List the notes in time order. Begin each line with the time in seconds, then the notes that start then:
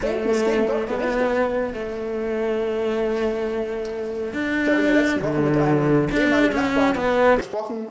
0.01 A3
0.87 B3
1.74 A3
4.33 D4
5.21 D3
6.11 D4
6.52 C#4
6.95 B3